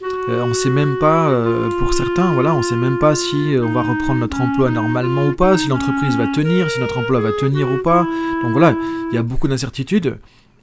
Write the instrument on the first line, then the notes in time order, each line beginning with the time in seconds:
clarinet
0.00 F#4
1.42 F4
3.58 D#4
4.28 C#4
4.63 D#4
4.99 F4
5.38 D#4
5.69 C#4
6.42 A#4
7.14 G#4
7.52 F#4
7.84 E4